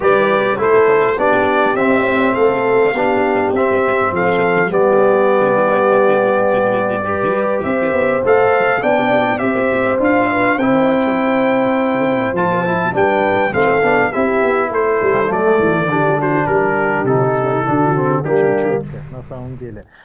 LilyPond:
<<
  \new Staff \with { instrumentName = "trumpet" } { \time 4/4 \tempo 4 = 102 d''4 c''4 d''4 e''4 | f''2 e''4 f''4 | d''1~ | d''4 e''4 f''4 g''4 |
e''4 f''4 g''2~ | g''4 a''4 g''4 f''4 | e''4 c''4 d''4. c''8 | ais'4 a'2 g'4 | }
  \new Staff \with { instrumentName = "horn" } { \time 4/4 b'4 a'4 g'2 | a'4 g'2 a'4 | g'1 | b'4 c''2 d''4 |
c''4. b'8 c''2~ | c''2 b'4 a'4 | g'4 a'2 g'8 fis'8 | g'2 fis'4 d'4 | }
  \new Staff \with { instrumentName = "trombone" } { \time 4/4 g'4 e'4 d'4 c'4~ | c'4 d'4 c'2 | b1 | g'2 a'4 d'4 |
g'4 f'4 e'2~ | e'4 f'8 e'8 d'4 c'8 d'8 | e'2 a4 d'4~ | d'4 dis'4 d'8 c'8 ais4 | }
  \new Staff \with { instrumentName = "tuba" } { \time 4/4 g4 a4 b4 c'4 | a4 b4 c'4 f4 | g1~ | g4 c'8 b8 a4 b4 |
c'4 d'4 c'2~ | c'4 f4 g4 a8 b8 | c'8 b8 a8 g8 fis8 e8 d4 | g4 c4 d4 g4 | }
>>